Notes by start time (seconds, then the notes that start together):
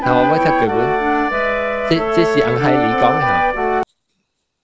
0.00 B3 D4 B4 G5
0.34 E4 C#5
0.64 A3 F#4 D5 F#5
0.99 D4
1.30 G#3 B4 E5
1.94 A3 A4 C#5
2.58 D4 D5 F#5
2.90 C4
3.20 B3 B4 G5
3.53 A3 F#4 F#5